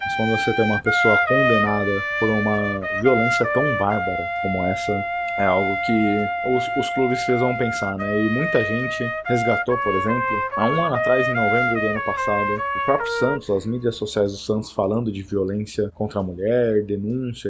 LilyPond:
\new Staff \with { instrumentName = "trumpet" } { \time 4/4 \tempo 4 = 143 g''2 f''4 dis''4 | d''2~ d''8. dis''8 f''8.~ | f''16 d''4 f''2~ f''8.~ | f''1~ |
f''2. dis''4~ | dis''2 f''4 cis''4 | c''4 cis''4 dis''4 f''4 | dis''8 cis''8 c''4 cis''4 ais'4 | }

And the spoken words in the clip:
Mas quando você tem uma pessoa condenada por uma violência tão bárbara como essa, é algo que os, os clubes precisam pensar, né? E muita gente resgatou, por exemplo, há um ano atrás, em novembro do ano passado, o próprio Santos, as mídias sociais do Santos falando de violência contra a mulher, denúncia